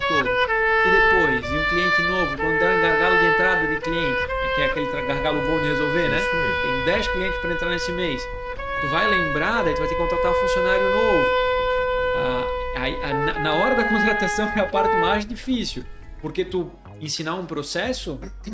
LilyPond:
\new Staff \with { instrumentName = "oboe" } { \time 4/4 \tempo 4 = 126 cis''8 b'8 a'2 d''4~ | d''4 a'2. | b'4 c''4 b'2~ | b'1~ |
b'2 cis''2 | b'1~ | b'2.~ b'8 a'8 | gis'2. a'4 | }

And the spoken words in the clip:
todo. E depois, e um cliente novo, quando der um gargalo de entrada de cliente, é que é aquele gargalo bom de resolver, né? Isso Mesmo. Tem 10 clientes para entrar nesse mês. Tu vai lembrar, daí tu vai ter que contratar um funcionário novo. Ah, a, a, na hora da contratação é a parte mais difícil, porque tu ensinar um processo,